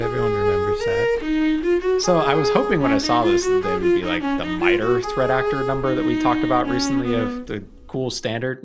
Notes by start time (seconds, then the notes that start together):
0.00 G#4
0.80 A#4
1.21 D#4
1.63 F4
1.81 F#4
2.04 G#4
2.80 C#4
3.03 D#4
3.23 F4
3.42 F#4
3.62 G#4
3.81 F4
4.04 D#4
4.20 C#4
4.43 D#4
4.60 F4
4.82 F#4
5.03 G#4
5.83 D#4
6.64 C#4
7.03 B3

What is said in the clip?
Everyone remembers that. So I was hoping when I saw this, they would be like the MITRE threat actor number that we talked about recently of the cool standard.